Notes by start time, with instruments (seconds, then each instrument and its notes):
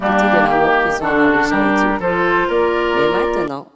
0.00 bassoon G3, clarinet A#3, oboe D4, flute G4
0.49 bassoon D#3, oboe G4
1.00 bassoon D3, clarinet D4, oboe F#4, flute A4
1.49 bassoon G3, oboe G4, flute A#4
1.99 bassoon F3, clarinet F4, oboe A4, flute C5
2.47 bassoon A#3, oboe A#4, flute D5